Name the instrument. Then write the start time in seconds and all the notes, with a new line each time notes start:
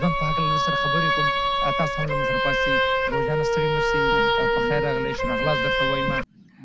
oboe
0.00 C#5
2.08 C5
3.11 A#4
5.18 C5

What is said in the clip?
ژوند په حق له سره خبرې کوم تاسو هم لمر سره پاسي روزانه ستړي مرسي په خیر راغلی شرغلاس درته وایم.